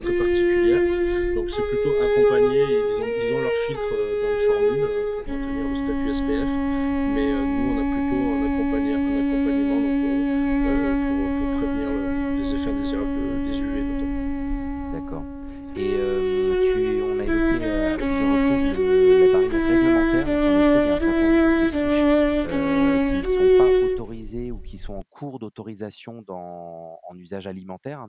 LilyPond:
\new Staff \with { instrumentName = "viola" } { \time 4/4 \tempo 4 = 80 f'2 gis'2 | ais'4 gis'2 cis'4~ | cis'1~ | cis'1~ |
cis'1~ | cis'4 fis'2 e'8 dis'8 | cis'4 fis'4 e'4 d'4 | e'4 d'4 cis'4 fis'4 | }